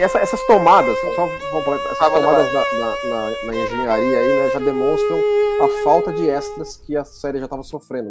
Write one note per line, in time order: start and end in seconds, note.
0.00 1.40 C5
1.40 3.51 C#5
3.53 3.69 C5
3.69 3.87 A#4
3.90 4.58 C5
4.58 6.70 G#4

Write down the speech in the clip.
essa, essas tomadas, só vamos falar, essas tomadas na, na, na, na, engenharia aí, né, já demonstram a falta de extras que a série já estava sofrendo,